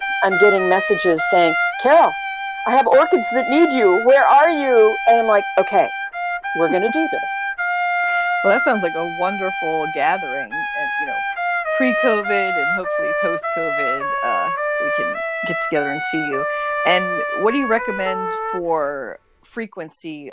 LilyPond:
\new Staff \with { instrumentName = "trumpet" } { \time 4/4 \tempo 4 = 103 g''8 f''8 dis''4 f''4 g''4~ | g''4 f''2 g''4~ | g''2~ g''8 f''8 g''4~ | g''4 f''2 g''4~ |
g''2 gis''4 g''8 f''8 | dis''4 f''4 d''4 e''4 | cis''4 d''4 e''4 fis''4 | d''2 cis''8 b'8 a'4 | }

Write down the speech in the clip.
I'm getting messages saying, "Carol, I have orchids that need you. Where are you?" And I'm like, "Okay, we're going to do this." Well, that sounds like a wonderful gathering, and you know, pre-COVID and hopefully post-COVID, uh, we can get together and see you. And what do you recommend for frequency